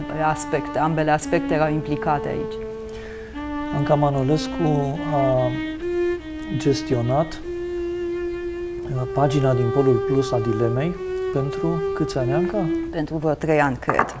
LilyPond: \new Staff \with { instrumentName = "viola" } { \time 4/4 \tempo 4 = 148 d'2. cis'4 | a1~ | a16 d'2 c'4.~ c'16~ | c'16 d'4 dis'4 f'4 dis'8.~ |
dis'2~ dis'16 f'4.~ f'16~ | f'2 g'2~ | g'2. fis'4 | g'2 f'4 e'4 | }